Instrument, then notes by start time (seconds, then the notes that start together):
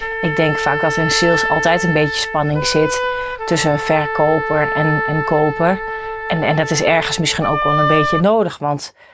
oboe
0.00 A4
2.54 B4
3.38 A4
7.41 D5